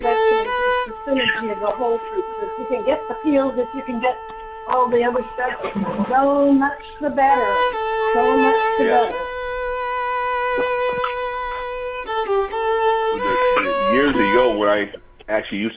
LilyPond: \new Staff \with { instrumentName = "violin" } { \time 4/4 \tempo 4 = 132 a'4 b'4 a'2~ | a'1~ | a'1~ | a'1 |
b'4 a'2. | b'1~ | b'2~ b'8 a'8 g'8 a'8~ | a'4 b'4 cis''4 b'4 | }